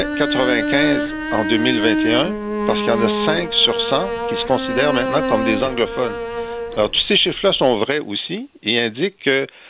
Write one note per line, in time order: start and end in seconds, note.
0.00 1.08 D4
1.08 2.21 D#4
2.23 3.37 G#3
3.39 4.48 A#3
4.48 5.61 C4
5.66 6.79 A#3